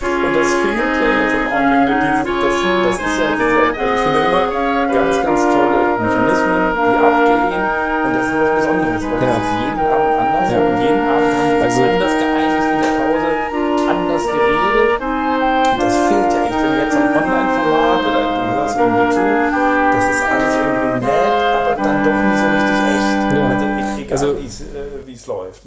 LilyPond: <<
  \new Staff \with { instrumentName = "flute" } { \time 4/4 \tempo 4 = 80 cis''4 dis''4 f''8 fis''8 gis''4~ | gis''4 fis''4 f''2 | dis''4 f''4 g''2 | gis''4 g''4 f''2 |
g''4. gis''8 ais''2 | gis''8 g''8 f''4 g''2 | f''2 g''4 dis''4 | f''4 g''2. | }
  \new Staff \with { instrumentName = "oboe" } { \time 4/4 gis'2. cis''4 | c''8 d''8 dis''4 cis''8 b'8 ais'4~ | ais'1 | b'4 ais'2.~ |
ais'2. d''4 | c''4. ais'4. c''4~ | c''4 ais'8 gis'8 g'2 | c''4 b'2. | }
  \new Staff \with { instrumentName = "clarinet" } { \time 4/4 f'4 dis'4 cis'8 dis'8 f'4 | dis'4 gis'4. g'8 f'4 | dis'4 d'4 dis'2~ | dis'2 d'2 |
dis'2 f'4 ais'4 | dis'4 f'4 dis'2~ | dis'4 d'2 dis'4 | gis'4 d'2. | }
  \new Staff \with { instrumentName = "bassoon" } { \time 4/4 cis'4 c'4 cis'4 cis8 fis8 | gis8 ais8 c'4 cis'4 d'4 | c'4 ais4 dis'4 dis4 | gis4 dis4 ais2 |
dis'2 d'4 ais4 | c'4 d'4 dis'8 d'8 c'8 ais8 | gis4 ais4 b4 c'4 | gis4 g2. | }
>>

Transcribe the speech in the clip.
Und das fehlt ja jetzt im Augenblick, ne, dieses, das, das ist ja, das ist ja also ich finde das immer, ganz, ganz tolle Mechanismen, die abgehen. Und das ist was Besonderes, weil ja. das ist jeden Abend anders. Ja. Und jeden Abend haben die sich also, anders geeinigt in der Pause, anders geredet. Und das fehlt ja echt. Wenn ich jetzt so ein Online-Format oder du hörst irgendwie zu, das ist alles irgendwie nett, aber dann doch nicht so richtig echt. Ja. Also e-, egal, also, wie es äh, läuft.